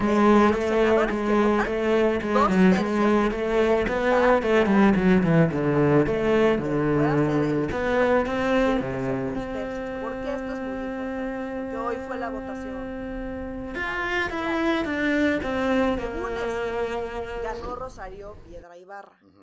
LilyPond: \new Staff \with { instrumentName = "cello" } { \time 4/4 \tempo 4 = 109 gis4 a4 gis4 a4 | gis8 fis8 gis4 a4 b4 | a8 g8 fis8 e8 d4 a4 | d2 b4 c'4 |
c4 c'2.~ | c'1~ | c'4 f'4 e'4 d'4 | c'4 ais2. | }